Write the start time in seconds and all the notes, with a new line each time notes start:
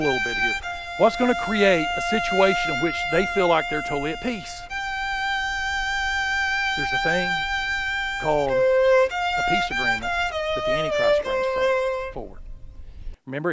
0.00 G5
0.62 F5
4.69 G5
8.48 C5
9.10 F5
9.70 G5
10.02 F5
10.31 D#5
10.91 D5
11.23 C5